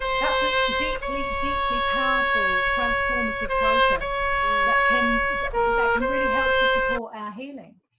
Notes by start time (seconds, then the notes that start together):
0.00 C5
1.00 C#5
3.49 C5
4.00 C#5
5.53 A#4
6.00 C5